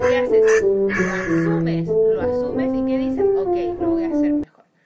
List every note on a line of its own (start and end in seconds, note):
0.00 0.29 B3
0.29 0.61 A3
0.61 0.92 G3
0.97 1.26 F#3
1.26 1.86 E3
1.86 2.18 A3
2.20 2.51 B3
2.53 3.17 C4
3.17 3.45 G4
3.45 3.77 F4
3.80 4.10 E4
4.10 4.42 D4